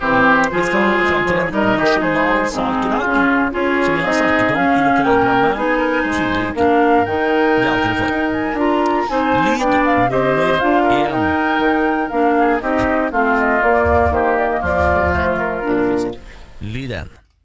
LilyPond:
<<
  \new Staff \with { instrumentName = "flute" } { \time 4/4 \tempo 4 = 119 c''2~ c''8 cis''8 dis''4 | c''4 gis'2 cis''4 | dis''4 f''4 g''4 gis''4~ | gis''4 f''4 g''2~ |
g''8 gis''8 ais''4 gis''4 g''8 f''8 | dis''4 f''4 g''2 | f''4 dis''4 f''8 dis''8 d''4 | c''8 d''16 dis''16 d''4 c''8 ais'4. | }
  \new Staff \with { instrumentName = "oboe" } { \time 4/4 g'4 gis'2 ais'8 g'8 | gis'4 dis'4 f'4 gis'4~ | gis'2 ais'4 gis'8 ais'8 | c''4 ais'2.~ |
ais'2 c''4 d''4 | c''4. ais'2~ ais'8~ | ais'8 gis'8 g'4 f'2 | g'4 f'2. | }
  \new Staff \with { instrumentName = "clarinet" } { \time 4/4 c'4 f'2 dis'4~ | dis'4 c'4 cis'4 f'4 | dis'4 cis'2 dis'4~ | dis'4 d'4 dis'2~ |
dis'4 f'4 dis'4 d'4 | g'4 f'4 dis'2 | d'4 dis'4 c'4 ais4~ | ais2 a4 d'4 | }
  \new Staff \with { instrumentName = "bassoon" } { \time 4/4 e4 f8 g8 gis8 f8 g8 dis8 | gis4 gis,4 cis4 cis'4 | c'4 cis'4 ais4 b4 | gis4 ais4 dis2 |
dis'4 d'4 c'4 b4 | c'4 d'4 dis'4 dis4 | ais4 c'4 a4 ais4 | dis4 f2 ais,4 | }
>>